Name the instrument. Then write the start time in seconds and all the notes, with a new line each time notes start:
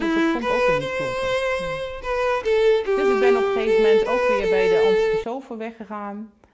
violin
0.00 E4
0.41 B4
0.80 C5
2.02 B4
2.43 A4
2.85 G4
3.65 A4
4.05 B4
4.41 A4